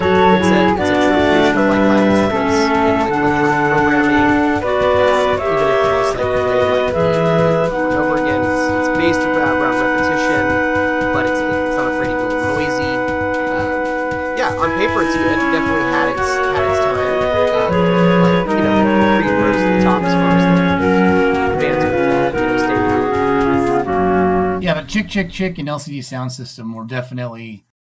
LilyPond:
<<
  \new Staff \with { instrumentName = "clarinet" } { \time 4/4 \tempo 4 = 78 cis''4 d''4 e''2 | fis''2 d''4 e''4 | dis''4 e''4 fis''2~ | fis''1~ |
fis''2. gis''4~ | gis''4 fis''8 e''8 dis''4 cis''4 | dis''8 cis''8 b'4 cis''4 ais'4 | b'4 ais'8 gis'4. fis'4 | }
  \new Staff \with { instrumentName = "flute" } { \time 4/4 a'8 gis'8 fis'4 b'4 a'4~ | a'2 b'4 cis''4 | b'1~ | b'1~ |
b'1 | cis''2~ cis''8 b'4. | ais'4 gis'2 fis'4~ | fis'8 f'8 fis'4. f'8 cis'4 | }
  \new Staff \with { instrumentName = "clarinet" } { \time 4/4 fis'8 e'8 d'2 cis'4 | d'2 fis'4 g'4 | fis'4 gis'4 dis'2~ | dis'1~ |
dis'2. e'4~ | e'4 fis'4. gis'16 a'16 gis'4 | dis'2 cis'2 | b8 cis'8 dis'4 cis'8. b16 ais4 | }
  \new Staff \with { instrumentName = "cello" } { \time 4/4 fis4 b8 a8 g4 a4 | d4 d'4 b4 ais4 | b4 e4 b2~ | b1~ |
b2. e'8 dis'8 | cis'8 b8 ais4 b4 f4 | g4 gis8 fis8 f4 fis8 ais8 | dis8 cis8 b,4 cis4 fis,4 | }
>>